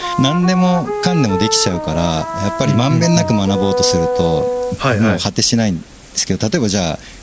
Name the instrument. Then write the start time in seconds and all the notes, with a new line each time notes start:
trombone
0.00 F4
0.42 F#4
0.84 G#4
1.28 A4
1.71 D#4
2.15 E4
3.00 D#4
3.46 B3